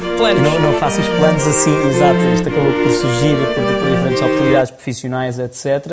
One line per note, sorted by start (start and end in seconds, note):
0.00 0.55 A#3
0.00 0.54 A#3
0.00 0.53 F4
0.00 0.84 D5
0.53 0.81 A3
0.53 0.82 F4
0.53 0.67 A#4
0.70 0.80 A4
0.80 1.10 G3
0.80 1.36 A#3
0.80 1.89 A#4
0.80 1.12 D#5
1.10 1.38 F3
1.10 1.36 D5
1.36 1.92 D#3
1.36 1.91 G4
1.36 2.45 C5
1.91 2.46 F3
1.91 2.16 F4
1.91 2.46 A4
2.16 2.43 D#4
2.46 2.99 A#2
2.46 3.00 D4
2.46 3.54 F4
2.46 3.00 A#4
2.99 3.27 A#3
2.99 4.09 A#3
2.99 4.08 D5
3.30 3.57 A3
3.54 3.81 G3
3.54 4.62 G4
3.81 4.08 F3
4.08 4.62 D#3
4.08 4.62 D#4
4.08 4.62 C5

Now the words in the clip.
planos. Não, não, faço os planos assim, exato. Isto acabou por surgir por, por diferentes oportunidades profissionais, etc.